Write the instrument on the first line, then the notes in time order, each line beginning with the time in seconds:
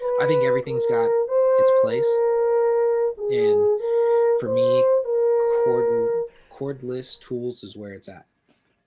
horn
0.00 B4
0.66 A#4
1.28 C5
1.88 A#4
3.17 G#4
3.79 A#4
4.45 C5
5.04 A#4